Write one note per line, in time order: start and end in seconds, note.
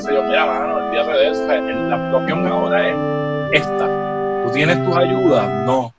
0.00 1.15 G#3
0.00 1.17 B3
0.00 2.34 E4
0.00 0.60 E5
0.60 1.18 D5
1.15 1.73 A3
1.15 3.51 C4
1.15 2.32 C5
1.75 2.31 E3
2.31 2.88 F3
2.31 3.45 A4
2.31 4.63 D5
2.88 3.46 D3
3.45 4.63 G3
3.45 5.76 G4
3.52 4.64 B3
4.63 5.79 C3
4.63 5.21 C4
4.63 5.78 E5
5.21 5.79 B3